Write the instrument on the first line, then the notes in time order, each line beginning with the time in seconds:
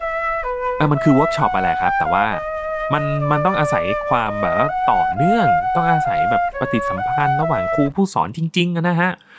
flute
0.00 E5
0.43 B4
0.93 E5
1.39 F#5
1.84 G5
2.04 F5
2.29 D#5
3.20 D5
4.24 D#5
4.68 F#5
5.15 F5
5.60 F#5
6.05 F5
6.52 C#5
6.97 F#5
7.42 E5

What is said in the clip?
อมันคือเวิร์กช็อปอะไรครับ แต่ว่ามันมันต้องอาศัยความแบบต่อเนื่องต้องอาศัยแบบปฏิสัมพันธ์ระหว่างครูผู้สอนจริงๆนะฮะ